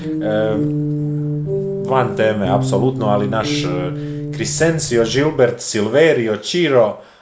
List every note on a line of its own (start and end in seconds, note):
0.00 0.48 D#3
0.49 1.45 D3
1.45 2.41 G3
2.43 3.40 C3
3.41 4.38 D3